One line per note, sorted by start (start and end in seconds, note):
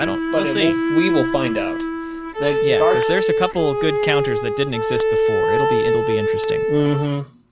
0.00 2.33 E4
2.33 3.51 A4
3.56 4.71 G#4
4.71 7.06 A4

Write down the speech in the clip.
I don't. but we'll it will, we will find out. The yeah, Garch- because there's a couple good counters that didn't exist before. It'll be it'll be interesting.